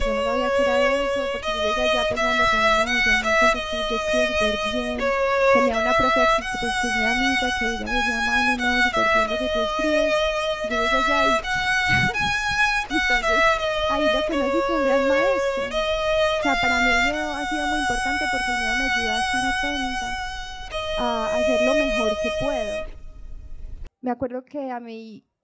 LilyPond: \new Staff \with { instrumentName = "violin" } { \time 4/4 \tempo 4 = 84 cis''2 dis''4 e''4 | fis''8 e''8 dis''2 cis''4 | e''4 fis''2 gis''4 | fis''8 e''8 dis''2 e''4 |
fis''4 gis''4 fis''8 e''8 dis''4 | cis''2 dis''4 f''4 | fis''1~ | fis''4 dis''2. | }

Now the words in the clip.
Yo no sabía qué era eso, porque yo llegué allá pensando como, no, yo me encanta escribir, yo escribo súper bien. Tenía una profe aquí que pues que es mi amiga, que ella me decía, Manu, no, súper bien lo que tú escribes. Y yo llegué allá y cha, cha. Entonces ahí lo conocí, fue un gran maestro. O sea, para mí el miedo ha sido muy importante porque el miedo me ayuda a estar atenta, a hacer lo mejor que puedo me acuerdo que a mí,